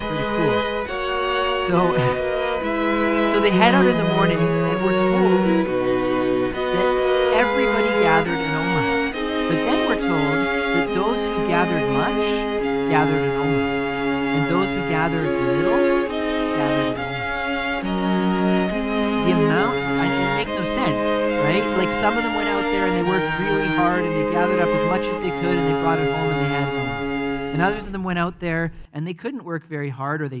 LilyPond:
<<
  \new Staff \with { instrumentName = "violin" } { \time 4/4 \tempo 4 = 69 dis''4 fis''4 dis''4 e''4 | dis''4 cis''4 b'4. dis''8~ | dis''8 f''4 fis''4 dis''4 f''8~ | f''8 dis''2 f''4.~ |
f''4. cis''4 dis''4 f''8~ | f''8 dis''2 f''4 dis''8~ | dis''8 f''2 g''4 c''8~ | c''4 f''2. | }
  \new Staff \with { instrumentName = "violin" } { \time 4/4 b'4 cis''4 b'2~ | b'4. ais'4 fis'4 b'8~ | b'4. ais'4 gis'4.~ | gis'1~ |
gis'1~ | gis'8 ais'4 gis'4. ais'8 c''8~ | c''4. ais'2 gis'8~ | gis'1 | }
  \new Staff \with { instrumentName = "viola" } { \time 4/4 gis'4 fis'2 e'4 | fis'8 gis'4 fis'8. e'16 dis'4 fis'8~ | fis'8 gis'4 cis'4 dis'4 cis'8~ | cis'8 c'2 cis'4.~ |
cis'4. f'4 dis'4 cis'8~ | cis'4. c'4 cis'4 dis'8~ | dis'4. d'4 dis'4.~ | dis'4 cis'2. | }
  \new Staff \with { instrumentName = "cello" } { \time 4/4 gis4 ais4 b8 ais8 gis4 | fis8 e4 fis4 b,4 b8 | ais8 gis4 ais4 c'4 cis'8~ | cis'8 gis2 cis4.~ |
cis4. cis'4 c'4 cis'8~ | cis'8 fis4 gis4 cis4 gis8~ | gis4. ais4 dis4 gis8~ | gis4 cis2. | }
>>